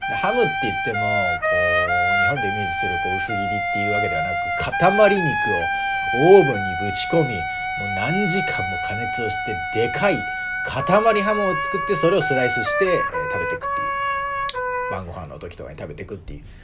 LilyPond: \new Staff \with { instrumentName = "trumpet" } { \time 4/4 \tempo 4 = 128 g''2 f''4 dis''4 | f''4 g''2 f''4~ | f''2 g''4 gis''4 | g''2 fis''2~ |
fis''1~ | fis''2. cis''4~ | cis''2 fis''4 d''8 cis''8 | b'4 cis''2 b'4 | }